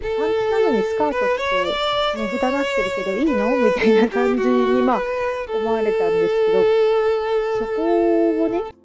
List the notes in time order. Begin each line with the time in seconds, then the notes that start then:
0.02 A4
1.11 B4
1.37 C#5
1.64 D5
2.15 C#5
3.26 B4
3.80 A4
4.11 G4
4.37 F#4
4.92 B4
5.47 A4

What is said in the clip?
パンツなのにスカートって値札なってるけどいいの？みたいな感じにまあ思われたんですけど、そこをね、